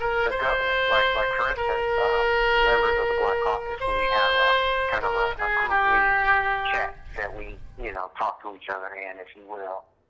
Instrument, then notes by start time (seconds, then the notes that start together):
oboe
0.00 A#4
0.30 C5
1.56 A#4
3.80 C5
5.02 A#4
5.38 G#4
5.69 G4